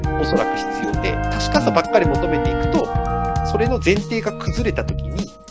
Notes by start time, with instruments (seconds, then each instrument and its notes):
0.00 bassoon D#3, clarinet D#4, oboe G4, flute G5
0.93 bassoon G#3, oboe C5, flute F5
1.85 bassoon A#3, clarinet D4, oboe A#4
2.81 bassoon D#3, clarinet A#3, flute G5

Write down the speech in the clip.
おそらく必要で、確かさばっかり求めていくと、それの前提が崩れた時に、